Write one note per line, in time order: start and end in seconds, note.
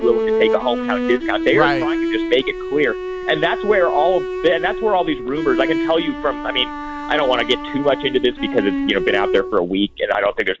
0.00 0.59 A3
0.60 1.20 B3
1.20 2.39 E4
2.40 5.36 F#4
5.36 5.95 E4
5.98 8.35 D4
8.37 8.93 C#4
8.93 9.52 F#4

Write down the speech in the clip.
willing to take a hometown discount." They Right. are trying to just make it clear, and that's where all and that's where all these rumors. I can tell you from. I mean. I don't want to get too much into this because it's you know been out there for a week and I don't think there's